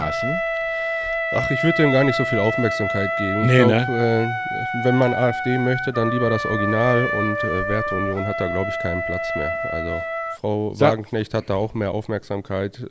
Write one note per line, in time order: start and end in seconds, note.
0.00 3.70 E5
3.72 5.93 F#5
5.93 8.15 D5
8.15 10.37 E5